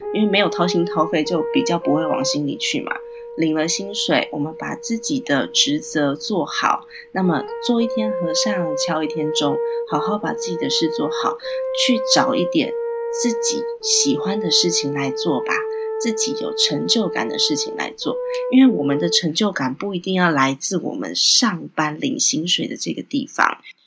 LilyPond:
\new Staff \with { instrumentName = "horn" } { \time 4/4 \tempo 4 = 100 gis'2 ais'4 c''4 | ais'1~ | ais'1 | gis'8 ais'8 c''2 ais'4~ |
ais'8 a'8 ais'2 c''4~ | c''4 ais'2 a'4~ | a'1~ | a'2 b'4 a'4 | }